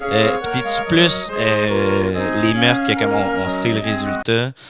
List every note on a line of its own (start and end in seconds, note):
0.00 0.19 C#4
0.00 0.40 G#4
0.00 1.27 C#5
0.00 0.39 F5
0.19 0.40 C4
0.39 0.64 A#3
0.39 1.25 A#4
0.39 0.61 F#5
0.63 0.85 G#3
0.63 0.84 F5
0.84 1.26 F#3
0.84 1.67 D#5
1.26 1.68 G#3
1.26 1.69 G#4
1.26 1.68 C5
1.67 2.11 A#3
1.67 2.12 F4
1.67 2.11 A#4
1.67 2.09 C#5
2.11 2.52 C4
2.11 2.54 D#4
2.11 2.95 G#4
2.11 2.54 D#5
2.52 2.94 C#4
2.52 3.80 C#4
2.52 3.40 F5
2.95 3.41 A#3
2.95 3.80 A#4
3.41 3.84 F#3
3.41 4.23 D#5
3.80 4.23 G#3
3.80 4.23 C4
3.80 4.03 G#4
4.04 4.23 F#4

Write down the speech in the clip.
Euh, Puis t'es-tu plus euh, les meurtres que comme on, on sait le résultat